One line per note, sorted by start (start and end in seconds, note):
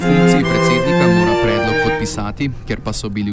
0.00 0.41 F3
0.00 0.41 C4
0.00 0.44 G#4
0.00 0.42 F5
0.41 0.83 E3
0.41 0.83 G4
0.41 1.26 C5
0.41 0.84 C6
0.84 1.28 F3
0.84 1.66 F4
0.84 1.56 A5
1.26 1.70 A#3
1.26 1.67 D5
1.56 2.08 G5
1.66 2.13 D#3
1.66 2.08 D#4
1.66 2.09 A#4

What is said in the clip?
funkciji predsednika mora predlog podpisati, ker pa so bili